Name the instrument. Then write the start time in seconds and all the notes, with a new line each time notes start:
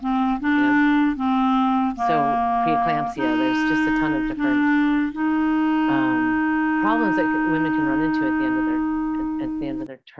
clarinet
0.00 C4
0.40 D4
1.16 C4
1.95 A#3
3.16 D#4
4.35 D4
5.12 D#4